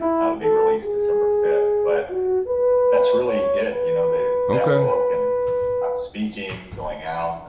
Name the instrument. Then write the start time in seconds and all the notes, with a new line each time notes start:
horn
0.00 E4
0.41 A4
0.82 G#4
2.09 F#4
2.45 B4
3.25 C#5
3.69 B4